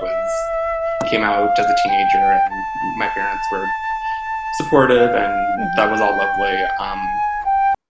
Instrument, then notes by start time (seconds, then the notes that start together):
flute
0.00 E5
1.25 F5
1.87 G5
2.49 A5
4.95 F5
5.56 G5
6.81 G#5
7.44 G5